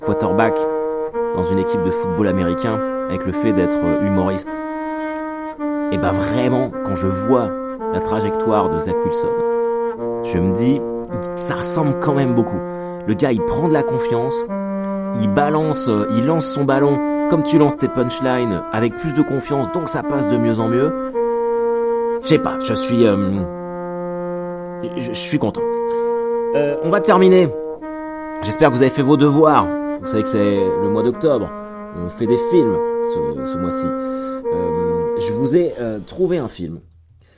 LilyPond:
\new Staff \with { instrumentName = "bassoon" } { \time 4/4 \tempo 4 = 54 dis4 ais4 c'4 d'4 | dis'4 d'4 c'4 a4 | ais4 ais,4 f2 | ais4 g4 c'4 d'4 |
e'4 f'8 e'8 d'8 c'8 ais4 | c'4 f2 ais4 | dis4 dis'4. d'8 c'8 ais8 | gis4 ais4 c'4 ais4 | }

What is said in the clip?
quarterback dans une équipe de football américain avec le fait d'être euh, humoriste. Et bah vraiment, quand je vois la trajectoire de Zach Wilson, je me dis, ça ressemble quand même beaucoup. Le gars, il prend de la confiance, il balance, euh, il lance son ballon comme tu lances tes punchlines avec plus de confiance, donc ça passe de mieux en mieux. Je sais pas, je suis, euh, je, suis content. Euh, on va terminer. J'espère que vous avez fait vos devoirs. Vous savez que c'est le mois d'octobre. On fait des films ce, mois-ci. je vous ai trouvé un film